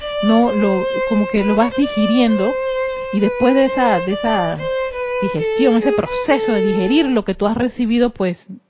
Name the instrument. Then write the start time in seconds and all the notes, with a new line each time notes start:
violin
0.00 D5
0.44 C5
1.38 B4
1.59 C#5
1.71 C5
1.81 D5
2.27 C5
3.19 B4
3.64 C5
4.08 D5
4.58 C5
4.91 B4
5.38 A4
5.80 G#4
6.05 B4
6.28 A4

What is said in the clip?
no lo como que lo vas digiriendo y después de esa de esa digestión ese proceso de digerir lo que tú has recibido pues